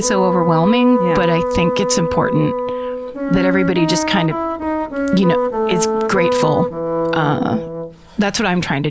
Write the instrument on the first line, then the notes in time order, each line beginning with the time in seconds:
bassoon
0.00 B3
3.13 C#4
3.73 D#4
4.29 E4
4.59 D#4
4.90 C#4
5.20 B3
5.51 A3
6.11 B3
6.69 E3